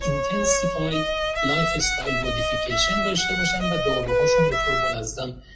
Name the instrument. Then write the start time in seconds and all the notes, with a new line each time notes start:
violin
0.00 C#5
0.91 D#5
1.35 E5
1.80 F#5
2.06 E5
2.23 D#5
2.69 E5
3.17 F#5
3.59 D#5
4.07 B4
4.51 E5